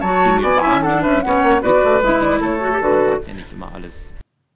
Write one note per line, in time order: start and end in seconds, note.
0.00 0.42 F#3
0.00 0.59 F#4
0.00 0.40 C#5
0.00 0.41 A5
0.42 0.62 B3
0.42 0.62 D5
0.42 0.82 G#5
0.59 0.79 E4
0.59 0.81 E5
0.66 0.85 C#4
0.81 1.21 D4
0.81 1.05 D4
0.81 1.01 A4
0.81 1.02 F#5
1.02 1.25 C#4
1.02 1.22 B4
1.02 1.21 E5
1.21 1.42 B3
1.21 1.61 C#4
1.21 1.62 C#5
1.21 1.61 F#5
1.42 1.62 A#3
1.61 1.82 B3
1.61 2.01 F#4
1.61 2.40 B4
1.61 2.02 D5
1.84 2.01 A3
2.01 2.40 G#3
2.01 2.60 E4
2.01 2.21 E5
2.21 2.41 D5
2.40 2.80 A3
2.40 3.20 A4
2.40 2.81 C#5
2.60 2.70 F#4
2.72 2.81 G4
2.80 3.20 D3
2.80 3.21 F#4
2.80 3.21 B4